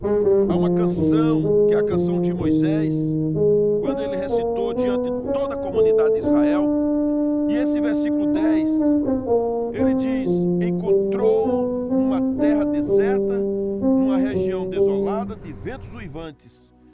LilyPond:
\new Staff \with { instrumentName = "tuba" } { \time 4/4 \tempo 4 = 126 gis8 g8 f4 dis4 gis4 | f4 dis2 gis4 | cis'4 ais4 b4 cis'4 | a4 d'2.~ |
d'4. dis'4 d'8 c'8 ais8~ | ais8 c'4 f4~ f16 g8. a8 | b4 c'4 d'4 g4~ | g4 c'4 fis4 g4 | }